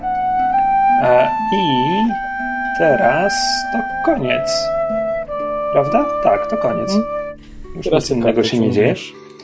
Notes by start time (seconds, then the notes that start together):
0.00 F#5
0.52 G5
1.01 A5
2.08 G5
4.21 E5
5.27 D5